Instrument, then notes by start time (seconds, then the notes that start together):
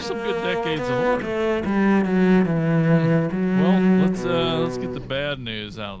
cello
0.00 A#3
0.77 B3
1.22 A3
1.65 G3
2.05 F#3
2.45 E3
3.31 F#3
4.15 B2